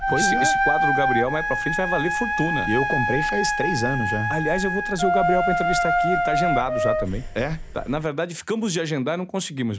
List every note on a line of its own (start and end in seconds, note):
0.00 1.24 G5
1.25 4.98 G#5
4.98 6.63 F5
6.65 7.06 D#5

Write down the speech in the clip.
Pois esse, é. esse quadro do Gabriel mais pra frente vai valer fortuna. E eu comprei faz três anos já. Aliás, eu vou trazer o Gabriel pra entrevistar aqui. Ele tá agendado já também. É? Tá. Na verdade, ficamos de agendar e não conseguimos.